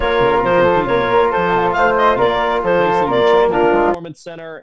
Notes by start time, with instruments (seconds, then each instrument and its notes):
0.00 bassoon A#3, trombone F4, flute A#4, clarinet C#5
0.44 bassoon F3, clarinet C5
0.62 flute A4
0.86 bassoon A#3, flute A#4, clarinet C#5
1.31 bassoon F3, flute A4, clarinet C5
1.72 bassoon A3, flute C5, clarinet F5
1.97 clarinet D#5
2.17 bassoon A#3, flute A#4, clarinet D5
2.63 bassoon F3, flute A4, clarinet C5
3.06 bassoon A#3, flute A#4, clarinet D5
3.50 trombone D4, flute F4, clarinet A#4
3.71 bassoon G#3